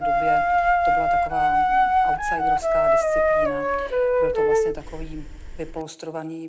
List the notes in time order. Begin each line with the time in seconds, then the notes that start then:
0.00 F5
1.28 F#5
2.17 G#5
2.37 F#5
2.61 E5
3.01 D#5
3.45 C#5
3.90 B4
4.34 A4